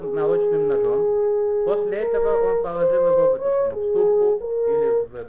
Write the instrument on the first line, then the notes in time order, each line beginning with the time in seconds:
horn
0.00 G#4
1.99 A#4
2.72 C5
3.38 C#5
3.72 G#4
4.40 A#4